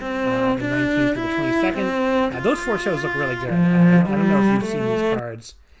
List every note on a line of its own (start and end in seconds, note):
0.00 0.58 C4
0.60 1.15 D4
1.15 1.73 E4
1.74 2.31 C4
2.32 3.47 F4
3.49 4.05 F3
4.05 4.60 G3
4.60 5.18 A3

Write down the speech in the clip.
uh, the 19th through the 22nd. Uh, those four shows look really good. Uh, I don't know if you've seen these cards.